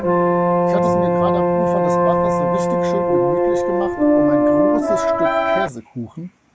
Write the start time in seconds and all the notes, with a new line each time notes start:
0.00 F3 F4 C5 A5
3.08 F4
3.97 D4 D5
4.80 C#4 E4 E5
5.24 G5